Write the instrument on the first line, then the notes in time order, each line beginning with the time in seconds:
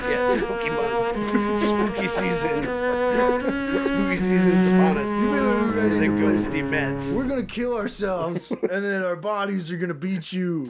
cello
0.00 B3
0.39 A#3
1.14 G#3
1.87 A#3
2.65 B3
3.40 C#4
4.18 F#3
4.92 G#3
5.68 G#2
6.47 C#3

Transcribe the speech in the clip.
Yeah, it's spooky month. spooky season. spooky season's upon us. You better be ready to play. ghosty Mets. We're gonna kill ourselves, and then our bodies are gonna beat you.